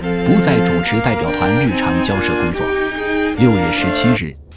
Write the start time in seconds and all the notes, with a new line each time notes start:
0.00 F3 C4 A4 F5
0.84 A#3 A#4
1.26 D4 G5
1.67 C4 D#4 G#5
2.10 A#3 D4 F4
2.52 D#4 G4 G5
2.96 G#4
3.34 A#3 D4 A#4 F5
3.79 A3 C5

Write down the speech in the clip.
不再主持代表团日常交涉工作。六月十七日，